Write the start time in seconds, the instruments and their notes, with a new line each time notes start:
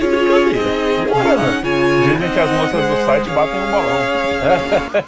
0.00 cello C#4, viola F4, violin G#4 C#5
0.53 cello C4, viola D#4, violin D#5
1.08 cello C#4, viola C#4, violin F5
1.36 viola D#4, violin F#5
1.62 cello C#3, viola F4, violin C#5 G#5
2.18 cello C4, viola D#4, violin D#5 F#5
2.71 cello G#3, viola G#4, violin C5
3.26 cello C#4, violin C#5 F5